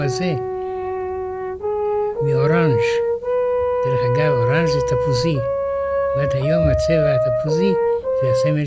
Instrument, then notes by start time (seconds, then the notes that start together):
horn
0.00 F#4
1.60 G#4
2.15 A#4
3.21 B4
5.34 C#5
6.41 D#5
7.47 A#4
8.03 C5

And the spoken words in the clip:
הזה, מאורנג'. דרך אגב, אורנג' זה תפוזי. ועד היום הצבע התפוזי זה הסמל